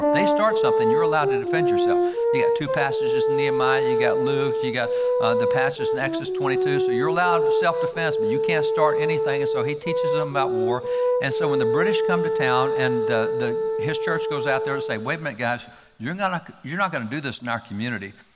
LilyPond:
\new Staff \with { instrumentName = "horn" } { \time 4/4 \tempo 4 = 125 d'4 a'4. g'8 f'4~ | f'8 ais'4 c''16 ais'16 a'2~ | a'2 b'2 | a'8 e'8 fis'2 a'4 |
b'8 a'2.~ a'8~ | a'8 b'4 fis'4 b'4 a'8~ | a'1~ | a'1 | }